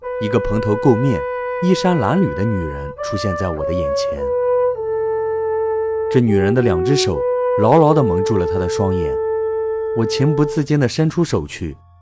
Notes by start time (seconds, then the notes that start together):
0.01 B4
2.97 D5
3.57 C#5
4.17 B4
4.75 A4
6.26 G4
6.55 F#4
7.12 B4
7.73 A4